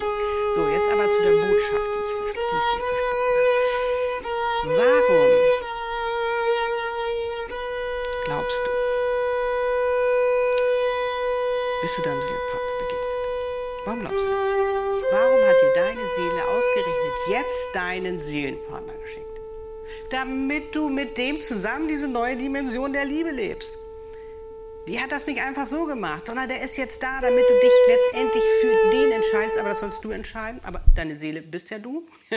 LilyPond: \new Staff \with { instrumentName = "violin" } { \time 4/4 \tempo 4 = 64 gis'2~ gis'8 ais'8 b'4~ | b'8 ais'8 b'4 ais'2 | b'1~ | b'2. g'4 |
c''4 b'2 a'4~ | a'1~ | a'1~ | a'4 b'4 a'2 | }